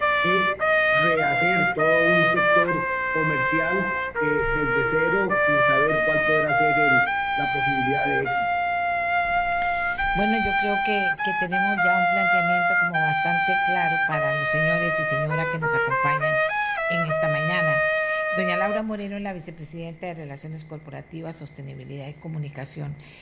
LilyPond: \new Staff \with { instrumentName = "trumpet" } { \time 4/4 \tempo 4 = 102 d''4 dis''4 f''4 dis''4 | d''8 c''2~ c''8 ais'4~ | ais'4 d''4 dis''4 f''4 | g''2 f''2~ |
f''4 g''2 gis''8 g''8 | f''2 g''2 | dis''2 b'8 ais'8 c''8 dis''8 | gis''8 e''8 dis''2. | }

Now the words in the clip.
que rehacer todo un sector comercial eh, desde cero sin saber cuál podrá ser el, la posibilidad de éxito. Bueno, yo creo que, tenemos ya un planteamiento como bastante claro para los señores y señoras que nos acompañan en esta mañana. Doña Laura Moreno es la vicepresidenta de Relaciones Corporativas, Sostenibilidad y Comunicación.